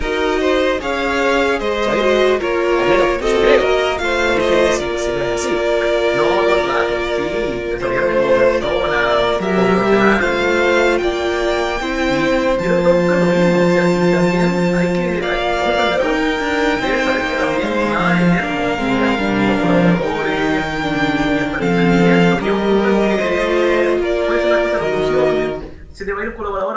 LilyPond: <<
  \new Staff \with { instrumentName = "violin" } { \time 4/4 \tempo 4 = 75 dis''4 f''4 dis''4 cis''4 | dis''4 f''8 dis''8 d''2~ | d''4.~ d''16 c''4 d''4 e''16~ | e''8. f''4 g''2 a''16~ |
a''2. f''4 | g''2 f''2~ | f''4 g''2 f''4 | dis''2 d''4 dis''4 | }
  \new Staff \with { instrumentName = "violin" } { \time 4/4 ais'8 c''8 cis''4 c''4 ais'4 | a'8 ais'8 c''4 ais'2~ | ais'4.~ ais'16 c''4 ais'4~ ais'16~ | ais'8. c''4 d''4 c''4~ c''16~ |
c''2. d''4 | ais'4 c''2 ais'4~ | ais'2. a'4 | ais'4 c''4 ais'2 | }
  \new Staff \with { instrumentName = "viola" } { \time 4/4 fis'4 gis'4. fis'8 f'4 | fis'4 f'2.~ | f'2.~ f'8. g'16~ | g'8. f'2 e'4 f'16~ |
f'1 | dis'2. d'8 c'8 | d'4 dis'4 d'4 c'4 | g'4 f'2 fis'4 | }
  \new Staff \with { instrumentName = "cello" } { \time 4/4 dis'4 cis'4 gis4 ais4 | c'8 ais8 a4 ais2~ | ais4.~ ais16 a4 ais4 fis16~ | fis16 g8 a4 ais4 c'4 f16~ |
f2. ais4 | dis'8 d'8 c'8 ais8 gis8 f8 ais8 gis8 | g8 f8 dis2 f4 | g4 a4 ais4 dis4 | }
>>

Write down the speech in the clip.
vida. ¿Sabes? Al menos eso creo. Corrígeme si, si, no es así. No, todo el rato. Sí, desarrollarme como persona, como profesional. Y yo creo que todos buscan lo mismo. O sea, y también hay que. un emprendedor debe saber que también nada es eterno. Ni, ni los colaboradores, ni, ni hasta el emprendimiento. Llega un punto en que puede ser las cosas no funcionen. Se te va a ir un colaborador